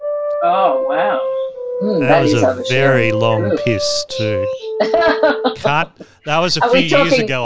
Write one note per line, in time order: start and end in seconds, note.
0.00 0.49 D5
0.49 1.51 C5
1.54 2.56 B4
2.56 3.55 C5
3.55 4.06 D5
4.09 4.59 C5
4.59 5.61 A4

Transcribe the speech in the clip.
Oh wow, Mm, that, was a very long Ugh. piss too. Can't. That was a Are few we years ago.